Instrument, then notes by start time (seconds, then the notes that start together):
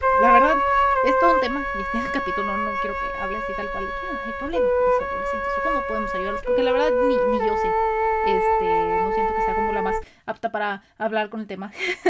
flute
0.01 C5
0.47 C#5
0.95 C5
1.41 C#5
4.53 B4
4.99 C#5
6.44 B4
7.39 A4